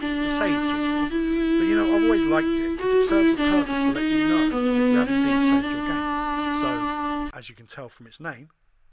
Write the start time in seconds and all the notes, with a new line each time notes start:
0.00 D4
1.10 E4
2.79 F#4
3.09 E4
3.37 D4
3.66 C#4
3.95 D#4
4.51 B3
5.06 C#4
5.62 D4